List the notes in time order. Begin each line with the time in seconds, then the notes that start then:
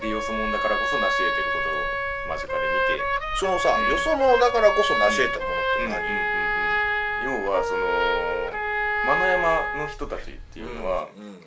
0.00 C#5
2.48 C5
2.97 C#5
3.20 D#5
3.42 C#5
4.19 C5
4.44 C#5
5.39 C5
5.90 G#4
7.53 A#4
8.52 G#4